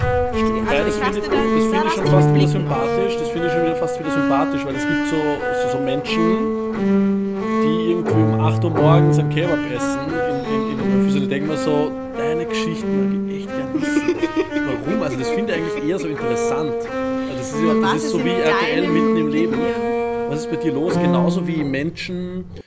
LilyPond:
\new Staff \with { instrumentName = "double bass" } { \time 4/4 \tempo 4 = 89 b8 a8 gis4 a4 d4 | ais4 b4 cis'4 d'4 | b4 a4 g4 a4 | a,4 d4 d'8 cis'8 b8 a8 |
g4 c'4 ais8 a8 g4 | c'8 d'8 dis'8 d'8 c'8 ais8 gis4 | ais4 c'4 a4 ais4 | a4 ais2 f4 | }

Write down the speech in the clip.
Das stimmt. Also Wobei, das ich finde da- das da finde ich schon fast wieder Blicken sympathisch. Das finde ich schon wieder fast wieder sympathisch, weil es gibt so, so, so Menschen, die irgendwie um 8 Uhr morgens ein Kebab essen in, in, in den Öffis und ich denke mir so, deine Geschichte mag ich echt gern wissen. Warum? Also das finde ich eigentlich eher so interessant. Also das ist ja, das ist so wie RTL mitten im Leben. Was ist bei dir los? Genauso wie Menschen